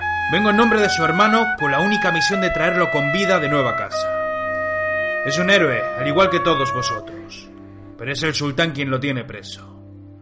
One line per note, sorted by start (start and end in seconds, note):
0.00 0.78 G#5
0.79 1.57 F#5
1.58 2.32 G#5
2.32 3.87 E5
3.91 6.24 D#5
6.24 7.02 C#5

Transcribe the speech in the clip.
Vengo en nombre de su hermano con la única misión de traerlo con vida de nueva casa. Es un héroe, al igual que todos vosotros, pero es el sultán quien lo tiene preso.